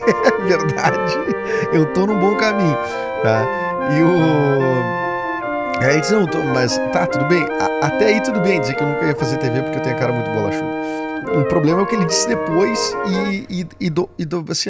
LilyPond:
<<
  \new Staff \with { instrumentName = "trumpet" } { \time 4/4 \tempo 4 = 144 d''1~ | d''4 f''4 g''2 | a''4 g''2 a''4~ | a''4 f''2 g''4 |
gis''8 g''8 f''4 g''2 | f''2 g''2~ | g''2. f''8 dis''8 | cis''4 dis''8 cis''8 c''4 ais'8 c''16 cis''16 | }
  \new Staff \with { instrumentName = "horn" } { \time 4/4 ais'2 c''4 ais'4~ | ais'4 a'4 d''4 c''4~ | c''1~ | c''4 d''4. c''8 ais'4 |
c''4. ais'4. c''4~ | c''4 ais'2.~ | ais'2. c''4 | ais'2 gis'2 | }
  \new Staff \with { instrumentName = "trombone" } { \time 4/4 f'4 g'4 a'4 g'4~ | g'4 f'2 e'4 | f'2 e'4 f'4~ | f'2 gis'4 g'8 f'8 |
dis'4 f'4 dis'2~ | dis'4 d'4 dis'2~ | dis'2. c'4 | f'4 dis'2 f'8 cis'8 | }
  \new Staff \with { instrumentName = "tuba" } { \time 4/4 ais8 a8 g4 fis4 g8 a8 | ais8 c'8 d'8 c'8 ais4. a8 | g8 f8 c'4 c4 f4 | f'8 e'8 d'8 c'8 ais4 dis'8 d'8 |
c'4 d'4 dis'4 c'4 | gis4 ais4 dis2~ | dis4 dis'2 a4 | ais8 gis8 g8 dis8 gis8 ais8 cis'8 ais8 | }
>>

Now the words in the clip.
é verdade, eu tô num bom caminho, tá? E o Aí ele disse, não, tô, mas tá, tudo bem. A, até aí tudo bem dizer que eu nunca ia fazer TV porque eu tenho a cara muito bolachuda. O problema é o que ele disse depois e, e, e, do, e do, assim,